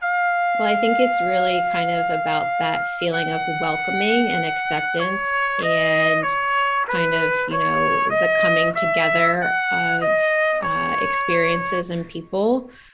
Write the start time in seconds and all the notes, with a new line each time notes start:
0.00 F5
3.12 F#5
4.99 C#5
5.62 D#5
6.22 C#5
6.88 B4
7.51 C#5
8.10 D#5
8.74 E5
9.41 F#5
10.01 D#5
10.61 C#5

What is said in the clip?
Well, I think it's really kind of about that feeling of welcoming and acceptance and kind of, you know, the coming together of uh, experiences and people.